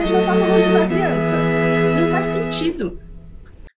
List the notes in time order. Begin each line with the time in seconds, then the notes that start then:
0.00 F#3 A3 A4 D#5
0.88 E3 B3 G#4 E5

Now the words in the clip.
gente vai patologizar a criança. Não faz sentido.